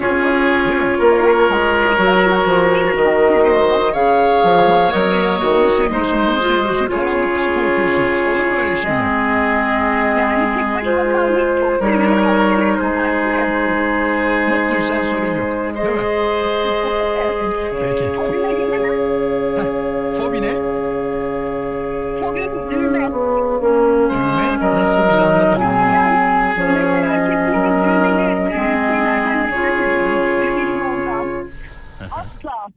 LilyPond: <<
  \new Staff \with { instrumentName = "flute" } { \time 4/4 \tempo 4 = 61 cis''2. dis''4 | f''4 dis''2 cis''4~ | cis''4 dis''2 c''4 | cis''4 c''2. |
dis''2 f''2~ | f''1~ | f''4 dis''4 gis''4 cis''8 dis''8~ | dis''2 cis''2 | }
  \new Staff \with { instrumentName = "oboe" } { \time 4/4 gis'4 ais'2~ ais'8 c''8 | cis''2 c''4 gis'4~ | gis'1 | ais'4 gis'2. |
c''2 cis''2~ | cis''1~ | cis''8 c''8 ais'4 gis'2 | ais'4 gis'2. | }
  \new Staff \with { instrumentName = "clarinet" } { \time 4/4 f'2 fis'2 | gis'4 ais'8 fis'8 dis'8 f'16 fis'16 f'4~ | f'4 c'2 f'4 | dis'1 |
gis'1~ | gis'1 | cis'4. dis'8 c'4 cis'4~ | cis'4 c'4 f'2 | }
  \new Staff \with { instrumentName = "bassoon" } { \time 4/4 cis'4 ais8 gis8 fis8 f8 dis4 | cis8 f8 fis8 dis8 gis4 cis4~ | cis4 gis2. | g4 gis2.~ |
gis2 cis2~ | cis2. cis'8 b8 | ais8 gis8 fis2 f4 | fis4 gis4 cis2 | }
>>